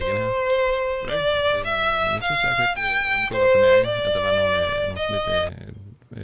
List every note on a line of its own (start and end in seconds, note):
0.00 1.08 C5
1.08 1.63 D5
1.64 2.19 E5
2.21 2.75 F5
2.75 3.30 G5
3.32 3.84 C5
3.84 4.94 D5
4.96 5.49 D#5